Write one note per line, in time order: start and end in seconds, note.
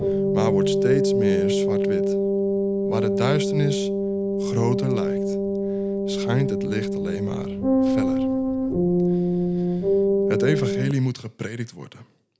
0.00 7.62 G3
7.62 8.71 C4
8.73 9.81 F3
9.81 10.90 G3